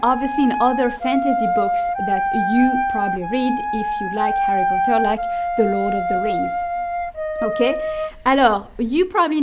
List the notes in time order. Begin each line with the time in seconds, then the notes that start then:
0.00 G#5
0.99 F5
1.94 G5
3.21 G#5
4.17 G5
5.16 F5
7.14 D#5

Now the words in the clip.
obviously in other fantasy books that you probably read if you like Harry Potter, like The Lord of the Rings. Okay, alors you probably